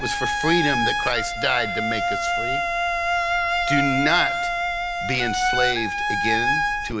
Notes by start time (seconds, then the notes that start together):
0.00 G#5
1.13 F5
5.19 F#5
5.75 G#5